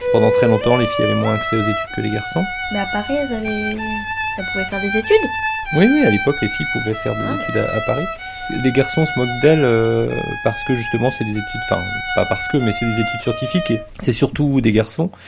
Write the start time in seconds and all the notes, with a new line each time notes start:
0.00 B4
0.61 D5
1.23 E5
1.86 F#5
3.43 G5
3.78 A5
4.38 F#5
4.71 G5
5.03 A5
5.65 G5
6.28 F#5
6.92 E5
8.18 F#5
10.09 G#5
11.34 F#5
12.59 F5
13.24 D#5